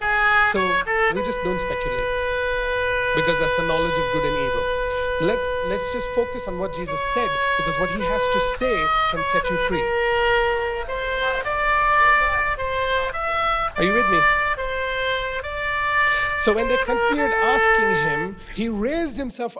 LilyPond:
\new Staff \with { instrumentName = "oboe" } { \time 4/4 \tempo 4 = 105 gis'4 cis''8 a'8 b'2~ | b'1~ | b'1 | cis''2 b'4 dis''4 |
cis''8 b'8 ais'2 c''4 | d''2 c''4 e''4 | d''4. c''4. d''4~ | d''4 c''8 ais'8 a'2 | }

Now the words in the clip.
So we just don't speculate because that's the knowledge of good and evil. Let's, let's just focus on what Jesus said because what he has to say can set you free. Are you with me? So when they continued asking him, he raised himself